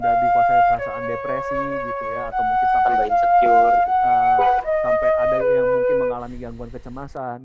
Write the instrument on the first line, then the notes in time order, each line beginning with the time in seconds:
flute
0.00 F5
0.78 C#5
2.30 F#5
3.08 F5
3.85 F#5
4.64 D#5
5.40 B4